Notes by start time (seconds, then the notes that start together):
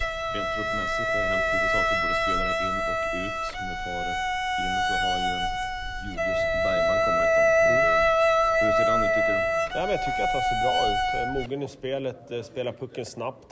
0.00 E5
3.53 F#5
6.16 E5
9.70 F#5